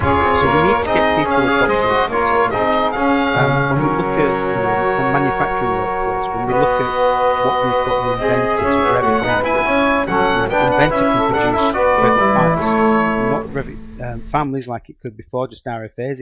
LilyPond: <<
  \new Staff \with { instrumentName = "oboe" } { \time 4/4 \tempo 4 = 143 cis''2 dis''4 f''4 | dis''4 cis''4 dis''4 f''4~ | f''4 cis''2.~ | cis''2.~ cis''8 dis''8~ |
dis''1~ | dis''8 e''4 fis''4 gis''4. | fis''4 g''8 fis''8 e''4 fis''8 e''8 | d''2 cis''2 | }
  \new Staff \with { instrumentName = "saxophone" } { \time 4/4 gis'4 ais'4 gis'4. cis''8 | c''4 ais'4 gis'2~ | gis'4 ais'2.~ | ais'2.~ ais'8 b'8~ |
b'2.~ b'8 dis''8~ | dis''8 cis''4. b'4 cis''4 | a'4 b'4. a'4. | b'2 a'2 | }
  \new Staff \with { instrumentName = "trombone" } { \time 4/4 f'2 dis'4 cis'8 gis'8~ | gis'8 fis'8 f'4 dis'4 cis'4~ | cis'2. fis'4~ | fis'1~ |
fis'2.~ fis'8 gis'8~ | gis'4. fis'8 dis'8 e'4. | cis'4 d'4 e'4 d'8 e'8 | fis'4 e'2. | }
  \new Staff \with { instrumentName = "double bass" } { \time 4/4 cis'8 c'8 ais4 c'4 cis'4 | gis4 ais4 c'4 cis'4 | cis4 fis2.~ | fis2.~ fis8 b8~ |
b2.~ b8 c'8~ | c'8 cis'8 b8 a8 b8 e'16 b16 cis'4 | fis4 b4 cis'4 d'8 cis'8 | b8 a8 g8 e8 a2 | }
>>